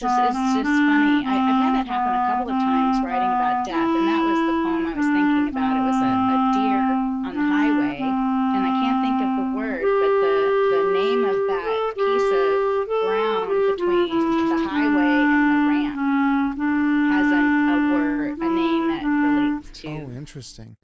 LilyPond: \new Staff \with { instrumentName = "clarinet" } { \time 4/4 \tempo 4 = 98 b8 c'8 d'4 c'4 b4 | c'4 b4 e'2 | d'4 c'2. | d'4 c'2. |
g'2. a'8 g'8~ | g'4 a'4 g'8 f'8 e'4 | d'2 cis'4 d'4~ | d'2 e'4 d'4 | }